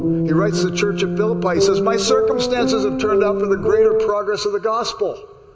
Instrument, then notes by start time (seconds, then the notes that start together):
tuba
0.00 E3
0.51 F3
1.55 G3
2.07 A3
2.32 B3
2.59 C4
3.08 G3
3.62 A3